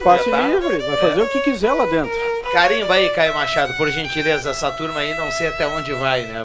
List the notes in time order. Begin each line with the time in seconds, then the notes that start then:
0.00 B4
0.60 C#5
0.79 D5
1.18 C#5
1.62 B4
2.02 A#4
2.43 B4
2.60 C#5
2.80 D5
3.25 E5
3.64 F#5
4.03 G5
4.44 E5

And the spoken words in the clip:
passe já tá. livre, vai fazer É. o que quiser lá dentro. Carimba aí, Caio Machado, por gentileza, essa turma aí não sei até onde vai, né?